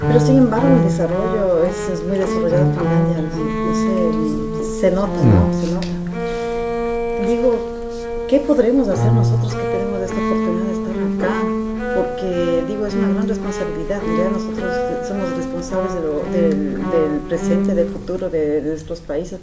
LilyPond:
\new Staff \with { instrumentName = "double bass" } { \time 4/4 \tempo 4 = 107 d4 e4 fis4 gis4 | a8 d8 e4 a2~ | a4 f2 ais4~ | ais1 |
ais,4 ais4 a4. g8 | a4 b4 c'4 g4 | gis4 a4 b4 c'4 | fis4 g4 fis4 g4 | }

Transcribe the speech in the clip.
Pero sin embargo, el desarrollo es, es muy desarrollado Finlandia, se, se nota, ¿no? Mm. Se nota. Digo, ¿qué podremos hacer nosotros que tenemos esta oportunidad de estar acá? porque digo, es una gran responsabilidad. En realidad nosotros somos responsables de lo, del, del, presente, del futuro de, nuestros países,